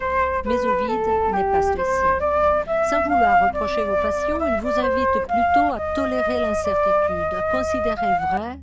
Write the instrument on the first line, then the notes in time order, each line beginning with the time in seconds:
flute
0.00 C5
0.44 B4
0.88 A4
1.32 G4
1.77 C5
2.20 D5
2.66 E5
3.08 F5
3.53 D5
4.39 E5
4.63 D5
4.81 C5
5.27 F5
5.76 D#5
6.64 D5
7.07 D#5
7.96 F5
8.18 F#5